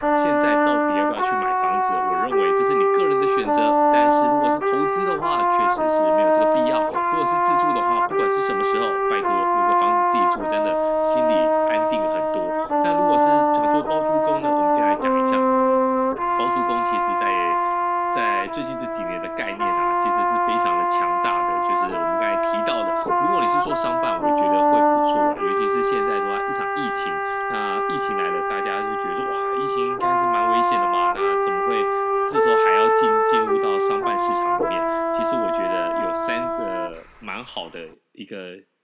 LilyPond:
\new Staff \with { instrumentName = "trombone" } { \time 4/4 \tempo 4 = 52 d'4 fis'4 g'4 d'4 | g'8 f'8 dis'4 f'4 g'4 | f'4 dis'2 d'4 | dis'8 d'8 c'4 f'2 |
e'4 f'2 e'4 | f'8 e'8 d'4 g'2~ | g'2 f'4 g'4 | a'4 g'8 f'8 e'2 | }